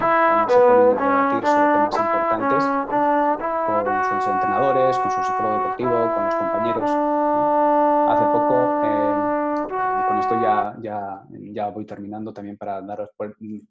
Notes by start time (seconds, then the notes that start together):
0.00 E4
0.47 B3
0.99 C#4
1.42 D4
1.95 E4
2.38 C#4
2.90 D4
3.40 E4
3.85 F#4
5.83 E4
6.78 D4
9.69 F#4